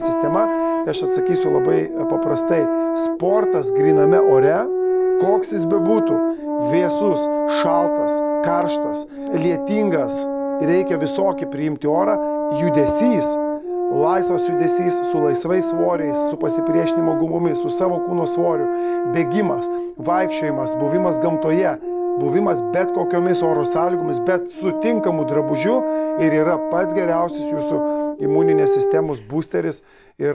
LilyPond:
\new Staff \with { instrumentName = "horn" } { \time 4/4 \tempo 4 = 66 e'4 fis'4 e'4. fis'8 | g'4 fis'4 e'4 d'4~ | d'2 cis'2~ | cis'4 d'2 f'4~ |
f'4 e'8 d'8 e'4 f'4~ | f'2 dis'2 | f'2. dis'4~ | dis'2 d'4 g'4 | }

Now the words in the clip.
sistema, tai aš atsakysiu labai paprastai. Sportas griname ore, koks jis bebūtų, vėsus, šaltas, karštas, lietingas, reikia visokį priimti orą, judesys laisvas judesys su laisvais svoriais, su pasipriešinimo gumomis, su savo kūno svoriu, bėgimas, vaikščiojimas, buvimas gamtoje, buvimas bet kokiomis oro sąlygomis, bet su tinkamu drabužiu ir yra pats geriausias jūsų imuninės sistemos boosteris ir